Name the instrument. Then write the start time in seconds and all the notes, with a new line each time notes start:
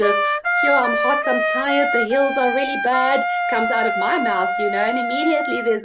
trumpet
0.01 D5
0.44 F5
0.83 D5
1.23 D#5
1.67 F5
2.09 G5
2.91 F5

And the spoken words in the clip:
of, yo, I'm hot, I'm tired, the hills are really bad, comes out of my mouth, you know, and immediately there's